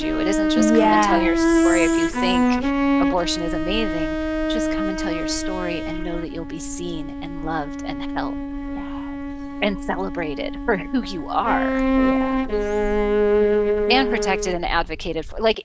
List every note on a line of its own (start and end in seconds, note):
0.00 1.03 D#4
1.08 2.11 E4
2.13 2.61 B3
2.61 3.13 C#4
3.17 6.25 D#4
6.25 11.43 C#4
11.45 12.47 C4
12.47 14.54 G#3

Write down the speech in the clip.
you. It isn't just yes. come and tell your story if you think abortion is amazing. Just come and tell your story and know that you'll be seen and loved and held. Yes. And celebrated for who you are. Yes. Yeah. And protected and advocated for, like,